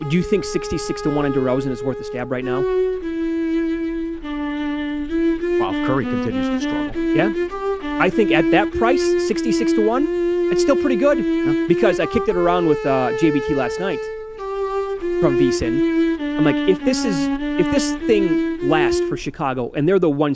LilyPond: \new Staff \with { instrumentName = "viola" } { \time 4/4 \tempo 4 = 100 gis'1 | fis'4 e'2 d'4~ | d'8 e'8 f'8 d'8 b8 c'8 d'8 e'8~ | e'16 f'16 g'8 d'8 e'4 f'4 e'8~ |
e'8 f'2 e'4 f'8 | g'8 a'2.~ a'8 | g'4 f'4 e'4 d'4 | cis'4 d'4 e'4 f'4 | }